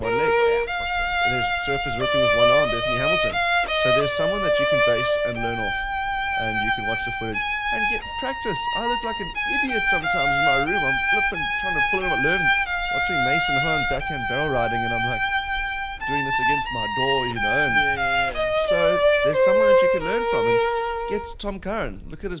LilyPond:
\new Staff \with { instrumentName = "violin" } { \time 4/4 \tempo 4 = 90 ais'4 f''2 d''4 | dis''4 f''8 dis''8 d''2 | g''2. gis''4 | ais''2 gis''8 g''8 f''4 |
g''4 gis''4 g''4 f''4~ | f''4 g''2. | a''4 ais''4 g''4 f''8 dis''8 | d''4 c''4 ais'2 | }